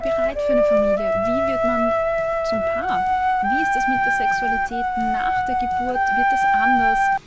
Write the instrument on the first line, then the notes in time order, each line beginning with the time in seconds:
flute
0.00 E5
0.34 D5
0.97 E5
2.81 F#5
3.43 G5
4.69 F#5
5.93 G5